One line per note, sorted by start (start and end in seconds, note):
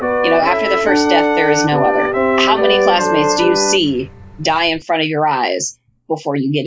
0.00 0.41 B3
0.00 0.43 F#4
0.00 0.43 B4
0.00 0.43 D5
0.41 0.84 C#4
0.41 0.84 E4
0.41 1.70 A4
0.41 0.85 E5
0.84 2.11 D4
0.84 1.70 D4
0.84 1.70 F#5
1.70 2.13 B3
1.70 2.97 G4
1.70 2.13 D5
2.12 2.54 C4
2.12 2.56 C4
2.12 2.55 E5
2.55 2.98 G3
2.55 2.96 B3
2.55 2.97 D5
2.96 3.40 F#3
2.96 3.81 D4
2.96 3.39 A4
2.96 3.38 C5
3.38 3.82 G3
3.38 3.82 G4
3.38 3.80 B4